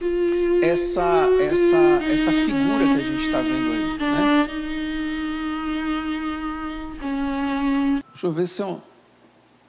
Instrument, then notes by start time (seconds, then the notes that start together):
viola
0.01 F4
0.98 F#4
1.50 F4
2.00 D#4
2.49 C#4
2.98 D#4
3.99 D4
4.47 D#4
7.01 C#4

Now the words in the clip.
essa, essa, essa figura que a gente está vendo aí. Né? Deixa eu ver se eu.